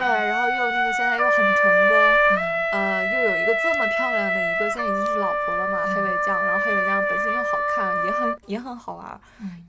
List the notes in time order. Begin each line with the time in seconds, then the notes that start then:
0.00 F#5
1.18 D5
2.36 E5
4.77 D5